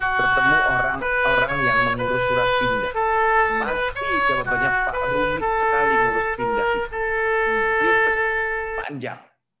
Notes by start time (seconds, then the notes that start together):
0.00 F#4
1.00 B4
1.47 C#5
1.97 B4
2.94 A4
3.66 B4
3.95 C#5
4.44 F#4
4.92 B4
5.40 A4
6.38 A#4
6.91 A4